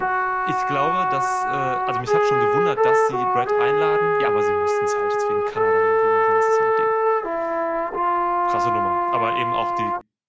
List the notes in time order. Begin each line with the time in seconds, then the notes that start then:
0.00 F#4
2.06 G#4
2.76 A4
3.12 F#4
3.46 G#4
5.55 A4
7.24 E4
7.94 F4